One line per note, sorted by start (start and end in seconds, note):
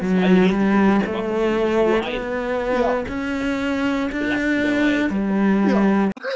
0.00 0.49 F#3
0.49 1.00 G3
1.06 2.03 A3
2.03 3.05 B3
3.08 4.10 C#4
4.11 5.09 D4
5.09 6.11 G3